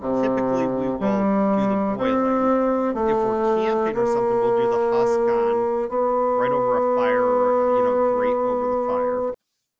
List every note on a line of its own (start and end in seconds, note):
0.00 0.98 C3
0.99 1.97 G3
1.97 2.94 C4
2.94 3.92 A3
3.93 5.88 A#3
5.88 9.33 B3